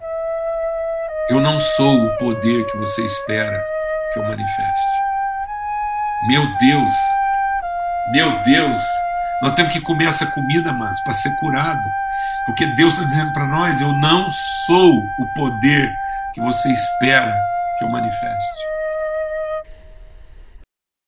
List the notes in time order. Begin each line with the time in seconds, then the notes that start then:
0.00 E5
1.08 D#5
2.17 C#5
3.26 D#5
4.36 G5
5.45 G#5
6.54 G5
7.61 F5
9.80 G5
16.36 F5
18.54 D#5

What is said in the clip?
Eu não sou o poder que você espera que eu manifeste. Meu Deus, meu Deus, nós temos que comer essa comida, mas para ser curado. Porque Deus está dizendo para nós: eu não sou o poder que você espera que eu manifeste.